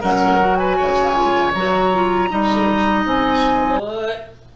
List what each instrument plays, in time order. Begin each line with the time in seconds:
0.00 bassoon F#3, clarinet C#4, oboe A#4, flute F#5
0.40 clarinet F#4
0.56 oboe B4, flute G#5
0.76 bassoon C#3, oboe C#5
1.14 clarinet F4
1.54 bassoon F#3, clarinet F#4, flute A#5
1.94 clarinet F4
2.29 bassoon G3, clarinet D#4, oboe D#5
3.05 bassoon C4, flute G#5